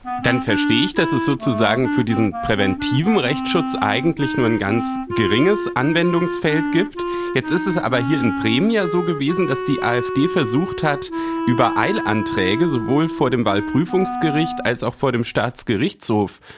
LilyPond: \new Staff \with { instrumentName = "clarinet" } { \time 4/4 \tempo 4 = 130 b8 c'8 d'4 e'4 a4 | d'8 c'8 ais8 c'8 d'8 b8 c'4~ | c'4 dis'4 c'4 f'4~ | f'8 dis'8 f'4 d'4 f'4 |
dis'4 cis'2 gis'4 | fis'1 | e'1~ | e'4 dis'4 b2 | }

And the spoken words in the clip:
Dann verstehe ich, dass es sozusagen für diesen präventiven Rechtsschutz eigentlich nur ein ganz geringes Anwendungsfeld gibt. Jetzt ist es aber hier in Bremen ja so gewesen, dass die AfD versucht hat, über Eilanträge sowohl vor dem Wahlprüfungsgericht als auch vor dem Staatsgerichtshof